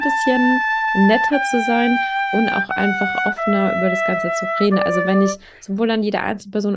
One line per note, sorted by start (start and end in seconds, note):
0.00 1.31 A5
1.31 2.66 G5
2.68 3.36 F#5
3.36 4.70 E5
4.70 5.38 D5